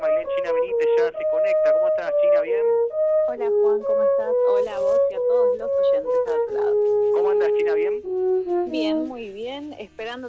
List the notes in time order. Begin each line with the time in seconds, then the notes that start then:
0.00 D#5
0.24 C#5
0.45 B4
0.68 A#4
1.14 D#5
2.04 D5
2.46 A#4
2.90 D#5
3.37 G#4
3.80 C#5
4.23 B4
4.68 C#5
5.14 B4
5.59 C#5
6.03 B4
6.25 A#4
6.47 G#4
8.04 F#4
8.45 F4
8.67 D#4